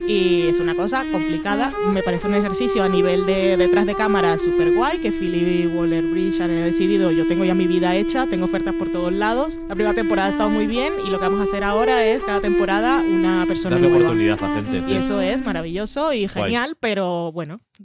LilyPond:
\new Staff \with { instrumentName = "viola" } { \time 4/4 \tempo 4 = 123 f'2 dis'4 cis'8 gis'8 | ais'8 gis'8 g'2 f'4 | g'4 f'4 e'2~ | e'1~ |
e'1 | f'8 e'8 d'4 g'2 | a'4 g'8 f'8 e'2 | f'4 e'8 d'8 c'2 | }